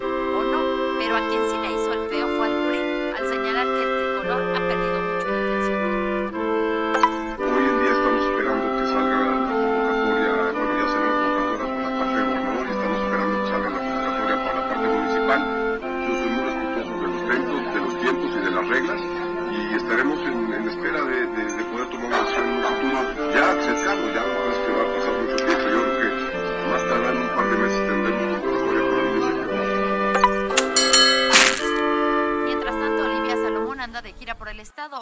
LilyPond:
<<
  \new Staff \with { instrumentName = "oboe" } { \time 4/4 \tempo 4 = 57 c''2 f''4 e''4 | d''2 c''4 d''4 | e''4 f''4 d''4 e''4 | d''4 e''4 f''4 g''4 |
a''1~ | a''4 g''4 f''2 | e''4 d''2 c''4 | d''4 e''4 d''4 c''4 | }
  \new Staff \with { instrumentName = "clarinet" } { \time 4/4 g'4 a'4. b'8 c''4~ | c''4 b'4 a'4 g'4~ | g'4 a'4 g'2~ | g'2 a'4 c''4~ |
c''1~ | c''2 d''2 | c''2 b'4 g'4 | b'4 c''4 a'2 | }
  \new Staff \with { instrumentName = "clarinet" } { \time 4/4 e'2 f'4 g'4 | gis'4 g'8 f'8 e'4 d'4 | c'2 d'4 c'4 | g4 c'2 f'8 e'8 |
f'1~ | f'4 g'4 a'4 g'4~ | g'4 a'4 g'8 f'8 e'4 | g'2 f'4 e'4 | }
  \new Staff \with { instrumentName = "bassoon" } { \time 4/4 c'4 a4 d'4 c'4 | f4 g4 a4 b4 | c'4 a4 b4 c'4 | b4 c'4 a4 c'4 |
f1 | f'4 e'4 d'4 b4 | c'4 f4 g4 c4 | g4 c'4 d'4 a4 | }
>>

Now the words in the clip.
o no. Pero a quien sí le hizo el feo fue al PRI al señalar que el tricolor ha perdido mucho en intención del voto. Hoy en día estamos esperando que salga la convocatoria, bueno, ya salió la convocatoria para la parte de gobernador y estamos esperando que salga la convocatoria para la parte municipal. Yo soy muy respetuoso de los tiempos, de los tiempos y de las reglas y estaremos en, espera de, poder tomar una decisión en un futuro ya cercano, ya no creas que va a pasar mucho tiempo. Yo creo que más tarde en un par de meses tendremos convocatoria para el municipio. Mientras tanto, Olivia Salomón anda de gira por el estado.